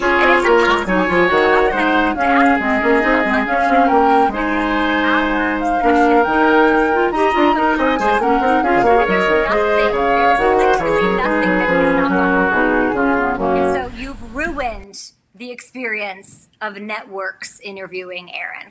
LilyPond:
<<
  \new Staff \with { instrumentName = "flute" } { \time 4/4 \tempo 4 = 139 cis''2 gis''4 fis''4~ | fis''4 f''4 dis''2 | f''4 g''4 gis''2~ | gis''4 f''4. g''4.~ |
g''8 ais''4. gis''4 fis''4 | f''4 dis''2 f''4 | fis''4 gis'8 ais'8 b'2 | ais'4 gis'2 fis'4 | }
  \new Staff \with { instrumentName = "oboe" } { \time 4/4 gis'4 ais'4 cis''2 | c''4 gis'2.~ | gis'4 ais'4 c''2~ | c''4. ais'2~ ais'8~ |
ais'8 dis''4 ais'8 dis''8 c''8 ais'4 | gis'8 cis''4. c''4 cis''4~ | cis''8 c''8 cis''4 gis'2 | fis'2 f'4 cis'4 | }
  \new Staff \with { instrumentName = "clarinet" } { \time 4/4 f'2 dis'8 f'8 fis'4 | dis'4 cis'4 c'8 cis'8 dis'8 c'8 | cis'2 dis'2~ | dis'4. d'4 dis'4. |
f'8 g'8 f'8 dis'4 gis'8 cis'8 dis'8 | f'8 fis'16 gis'16 ais'4 gis'2 | fis'4 gis'4 dis'4 cis'4~ | cis'4 dis'4 cis'8 b8 ais4 | }
  \new Staff \with { instrumentName = "bassoon" } { \time 4/4 cis'8 c'8 ais8 gis8 fis8 f8 dis4 | gis4 cis'4 gis8 ais8 c'8 gis8 | cis'8 c'8 ais4 gis2~ | gis4. ais4 dis4.~ |
dis8 dis'8 d'8 dis'8 c'8 gis8 ais8 c'8 | cis'8 ais8 fis8 dis8 gis4 cis4 | dis4 e8 fis8 gis8 fis8 f4 | fis4 b,4 cis4 fis,4 | }
>>